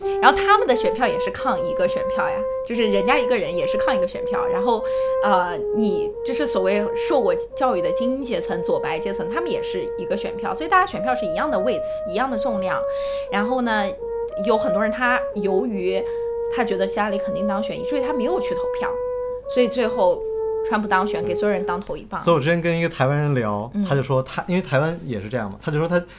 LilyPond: \new Staff \with { instrumentName = "horn" } { \time 4/4 \tempo 4 = 88 g'4 a'8 b'8 c''2 | b'4 c''4 b'4 c''4 | gis'4 ais'2 c''4 | ais'1 |
dis''2 cis''4. b'8 | cis''8 ais'8 dis''4 cis''8 gis'8 ais'4~ | ais'4 cis''4 b'2~ | b'8 cis''8 b'8 a'4 gis'4. | }